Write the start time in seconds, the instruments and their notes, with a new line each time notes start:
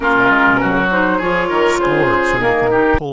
0.00 bassoon A#3, clarinet C#4, oboe F4, flute A#4
0.29 bassoon G#3
0.60 bassoon F#3, oboe F#4
0.91 clarinet D#4, flute C5
1.18 bassoon F3, clarinet F4, oboe G#4, flute C#5
1.49 bassoon D#3, oboe A#4
1.77 bassoon C#3, oboe G#4, flute C5
2.39 bassoon D#3, clarinet A#3, flute A#4
2.70 clarinet D#4, oboe G4